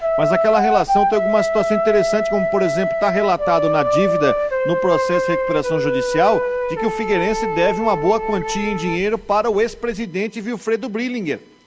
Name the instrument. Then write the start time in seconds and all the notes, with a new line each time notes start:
flute
0.00 E5
0.55 F#5
0.87 G5
1.12 E5
3.37 D5
4.50 C5
5.62 B4
6.76 A4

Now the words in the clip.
Mas aquela relação tem alguma situação interessante, como por exemplo está relatado na dívida no processo de recuperação judicial, de que o Figueirense deve uma boa quantia em dinheiro para o ex-presidente Wilfredo Brillinger.